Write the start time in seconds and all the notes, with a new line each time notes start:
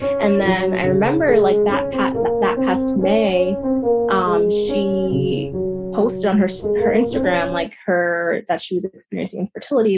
0.01 C#4
0.45 F#3
0.83 C#3
1.27 G#3
1.71 C#4
1.92 C4
2.14 A#3
2.56 C4
3.01 C#4
3.62 C4
3.82 A#3
4.25 G#3
4.68 C#4
5.12 C#3
5.52 F#3
6.62 G#3
6.79 A#3
7.13 C4
7.23 C#4